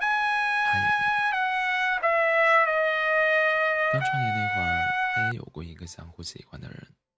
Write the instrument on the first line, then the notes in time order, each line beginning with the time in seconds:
trumpet
0.00 G#5
1.32 F#5
2.02 E5
2.66 D#5
4.00 F#5